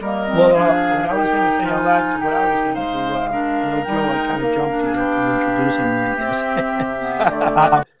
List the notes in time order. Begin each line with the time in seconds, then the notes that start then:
0.00 G3 A#3 A#4 D#5
0.26 C4
0.54 F3 D4 G#4 F5
1.08 D#3 D#4 G4
1.15 G5
1.62 F3 F4 G#5
2.20 D#3 G4 G5
2.74 G#3 C5 F5
3.30 D4 A#4
3.83 G3 D#4 G5
4.11 G#3
4.40 A#3 F5
4.68 D4
4.85 G#4
4.96 B3 G4
6.16 C4 E5
6.22 C4
6.73 C3
6.99 B3
7.27 D3 A3 D5
7.57 F#4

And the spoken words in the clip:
well, uh, what I was going to say, I'll add to what I was going to do. Uh, I know Joe, I kind of jumped you there from introducing me, I guess. uh,